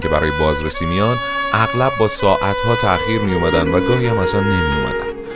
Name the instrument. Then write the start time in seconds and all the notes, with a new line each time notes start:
oboe
0.01 B4
0.73 C#5
2.18 B4
3.28 A#4
3.65 B4
4.03 A#4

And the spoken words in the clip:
که برای بازرسی میان اغلب با ساعتها تأخیر میومدن و گاهی هم اصلا نمی اومدن.